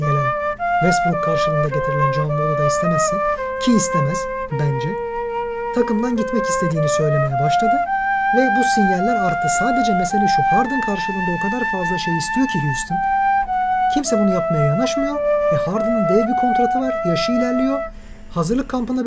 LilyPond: \new Staff \with { instrumentName = "flute" } { \time 4/4 \tempo 4 = 107 d''4 f''4 d''4 c''4 | d''4 dis''8 d''8 c''2 | ais'2. c''4 | d''8 dis''8 f''4 g''2 |
f''2 g''4 a''4~ | a''2. g''4 | fis''4 e''2 d''4 | e''4 fis''4 e''2 | }